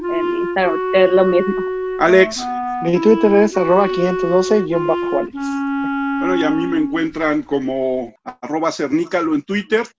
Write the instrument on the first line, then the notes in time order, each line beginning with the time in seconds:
clarinet
0.00 F4
0.58 F#4
2.04 A3
2.35 B3
2.91 E4
3.51 F#4
4.68 F4
5.33 C#4